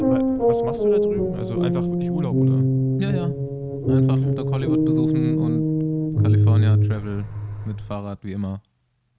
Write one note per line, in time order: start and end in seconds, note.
0.00 0.38 C4
0.39 0.77 A#3
0.77 1.16 G#3
1.16 1.55 F#3
1.55 2.30 F3
2.30 3.06 C3
3.06 3.83 C#3
3.86 4.21 C3
4.21 4.60 C#3
4.63 6.15 D#3
6.15 6.92 G#2